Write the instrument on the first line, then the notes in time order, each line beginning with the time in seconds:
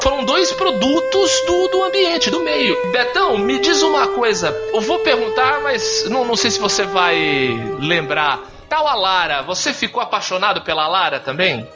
violin
0.00 C5
2.11 B4
3.17 G4
4.22 A4
6.35 G4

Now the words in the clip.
Foram dois produtos do, do ambiente, do meio. Betão, me diz uma coisa. Eu vou perguntar, mas não, não sei se você vai lembrar. Tal a Lara, você ficou apaixonado pela Lara também?